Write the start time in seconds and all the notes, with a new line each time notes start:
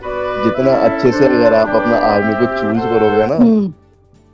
0.00 B3 F#4 B4 D5
0.54 C#4 E4 E5
0.70 A4
1.09 D4 C5
1.65 B3 G4 D5
2.20 C4 E5
2.47 G4
2.74 A3 A4 C5 F#5